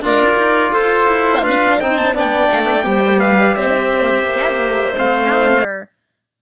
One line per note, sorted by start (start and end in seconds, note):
0.00 0.35 D4
0.00 1.79 F4
0.00 0.71 A#4
0.00 0.73 D5
0.37 0.72 D#4
0.71 1.07 F4
0.71 1.41 A4
0.71 1.43 C5
1.07 1.41 E4
1.41 1.77 D4
1.41 1.77 B4
1.41 1.79 F5
1.80 2.14 C4
1.80 2.14 D#4
1.80 2.14 C5
1.80 1.97 G5
1.97 2.14 A5
2.14 2.49 B3
2.14 2.83 D4
2.14 2.84 D5
2.14 3.20 G5
2.51 2.85 A3
2.83 3.56 G3
2.83 4.95 G4
2.83 3.20 C5
3.20 3.55 B4
3.20 3.54 F5
3.54 4.23 C4
3.54 5.65 C5
3.54 4.95 E5
4.23 4.94 A#3
4.96 5.65 A3
4.96 5.65 C4
4.96 5.65 F5